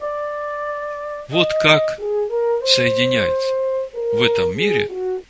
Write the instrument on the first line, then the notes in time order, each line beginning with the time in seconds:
horn
0.00 D5
1.31 D#5
1.98 G#4
2.29 A#4
2.61 C5
3.93 A#4
4.55 G#4
4.89 F#4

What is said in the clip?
Вот как соединяется в этом мире